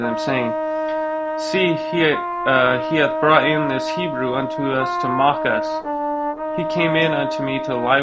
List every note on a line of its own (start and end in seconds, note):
0.02 2.11 D#4
2.11 2.64 F4
2.64 4.76 D#4
4.79 5.31 F4
5.31 5.83 D#4
5.83 6.36 D4
6.36 7.95 D#4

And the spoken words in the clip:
them, saying, See, he, uh, he hath brought in this Hebrew unto us to mock us. He came in unto me to lie